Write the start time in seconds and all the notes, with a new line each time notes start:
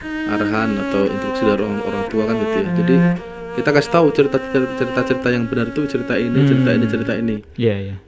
0.01 D#4
0.55 C#4
1.07 C4
1.58 A#3
2.11 A3
2.64 F3
3.16 A#3
4.21 C4
5.28 C#4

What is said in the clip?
arahan atau instruksi dari orang orang tua kan gitu ya jadi kita kasih tahu cerita cerita cerita yang benar itu cerita ini hmm. cerita ini cerita ini yeah, yeah.